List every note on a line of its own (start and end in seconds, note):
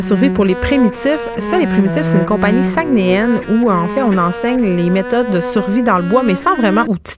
0.01 0.46 F#3
0.47 0.93 B3
0.93 1.38 A#3
1.38 1.61 G#3
1.61 1.84 F#3
1.84 2.28 E3
2.28 2.74 F#3
2.75 3.19 B2
3.19 3.42 B3
3.43 3.66 A#3
3.66 4.12 G#3
4.14 4.59 A#3
4.59 5.96 B3
5.96 6.42 C#4
6.42 6.87 D#4